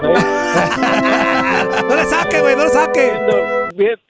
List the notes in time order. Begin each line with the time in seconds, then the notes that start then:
0.00 B3 D4 G4 D5
0.38 F4
0.74 C4 E4 E5
1.48 F#3 A4 D5
2.22 G#3 B3 B4
2.98 E5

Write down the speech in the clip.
ahí. No le saque, güey, no le saque. viendo, vi-